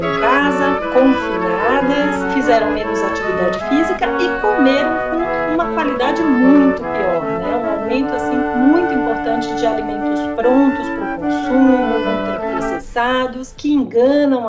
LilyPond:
<<
  \new Staff \with { instrumentName = "flute" } { \time 4/4 \tempo 4 = 150 e''4 d''2 cis''4 | b'4 a'4. b'8 cis''4 | dis''4 e''4 cis''4 dis''4~ | dis''4 e''4 cis''2 |
d''4 e''2. | fis''1~ | fis''2 a''4. g''8 | fis''2 e''2 | }
  \new Staff \with { instrumentName = "oboe" } { \time 4/4 cis''8 b'8 a'4 b'4. a'8~ | a'8 gis'4 fis'4 gis'8 a'4~ | a'4 gis'4 fis'2~ | fis'4 gis'4 e'4 a'4~ |
a'4 gis'4 a'2~ | a'1~ | a'1~ | a'4 b'2 a'8 g'8 | }
  \new Staff \with { instrumentName = "clarinet" } { \time 4/4 gis'4 fis'4 e'2 | fis'8 cis'4. d'4 e'4 | fis'4 b4 cis'4 b4~ | b2 a4 e'4 |
fis'4 b4 cis'8 d'8 e'8 cis'8 | d'1~ | d'2 e'8 d'8 e'4 | d'2. cis'4 | }
  \new Staff \with { instrumentName = "bassoon" } { \time 4/4 cis'4 fis4 gis4 a4 | dis8 f8 fis4 d4 a4 | gis8 fis8 gis4 ais4 b4 | b,4 e4 a8 b8 a8 gis8 |
fis4 e4 a8 b8 cis'8 a8 | d1~ | d4 d'4 cis'2 | d'8 cis'8 b8 a8 g4 a4 | }
>>